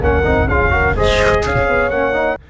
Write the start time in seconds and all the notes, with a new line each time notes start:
0.00 A#3 C#4 A#4 F#5
0.24 C4 D#4
0.47 C#4 F4 G#4 F5
0.70 F#4 A#4
0.94 G#3 G#4 C5 D#5
1.44 C#4 C#5 F5
1.67 B3
1.89 A#3 C#4 F#5
2.13 D#4